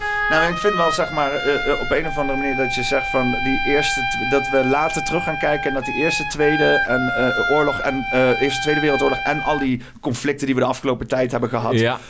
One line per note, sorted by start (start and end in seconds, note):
0.00 0.49 G#4
0.49 0.99 D#5
0.99 2.01 F5
2.02 5.81 G5
5.81 6.32 G#5
6.38 6.88 G5
6.88 7.87 F5
7.87 9.65 G5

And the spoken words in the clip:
Nou, ik vind wel, zeg maar, eh, eh, op een of andere manier dat je zegt van die eerste, dat we later terug gaan kijken en dat die eerste, tweede en eh, oorlog en eerste, tweede wereldoorlog en al die conflicten die we de afgelopen tijd hebben gehad, Ja,